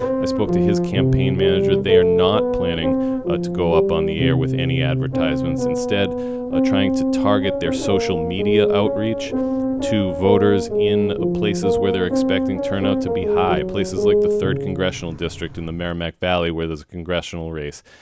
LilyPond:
\new Staff \with { instrumentName = "tuba" } { \time 4/4 \tempo 4 = 129 c'4 f4 c4 g4 | a4 b4 c'4 f4 | g4 c2 c'4 | b2 c'2 |
cis'8 c'16 cis'16 ais4 gis4 cis'4 | c'4 cis'4 ais4 gis4 | f4 ais4 c'4 cis'8 c'8 | ais8 gis8 fis4 gis4 cis4 | }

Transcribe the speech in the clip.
I spoke to his campaign manager. They are not planning uh, to go up on the air with any advertisements. Instead, uh, trying to target their social media outreach to voters in places where they're expecting turnout to be high, places like the 3rd Congressional District in the Merrimack Valley, where there's a congressional race,